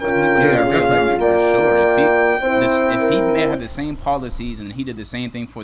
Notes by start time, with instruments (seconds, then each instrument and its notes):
0.00 bassoon C#4, horn F4 A#4, violin G5
0.58 horn G#4, violin F5
1.18 bassoon A#3, horn D5, violin G5
2.41 bassoon C4, horn E4 C5
2.99 horn A#4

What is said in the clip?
I think he would have Yeah, got reelected definitely. for sure. If he this if he may have the same policies and he did the same thing for